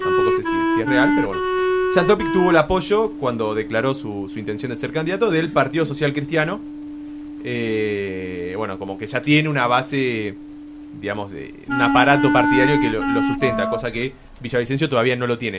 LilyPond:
\new Staff \with { instrumentName = "clarinet" } { \time 4/4 \tempo 4 = 139 fis'4 e'4 d'4 fis'4~ | fis'4 e'4 d'2~ | d'1~ | d'1~ |
d'1~ | d'1~ | d'2. cis'4 | d'2 cis'4 a4 | }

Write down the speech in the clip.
Tampoco sé si, es real, pero bueno. Jean Topic tuvo el apoyo cuando declaró su, su intención de ser candidato del Partido Social Cristiano. Eh, bueno, como que ya tiene una base, digamos, de un aparato partidario que lo, sustenta, cosa que Villavicencio todavía no lo tiene.